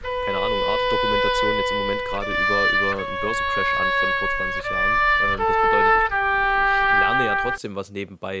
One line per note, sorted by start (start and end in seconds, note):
0.03 2.20 B4
2.20 2.95 D5
2.97 4.63 C#5
4.63 5.37 D5
5.38 6.09 A4
6.09 7.58 G4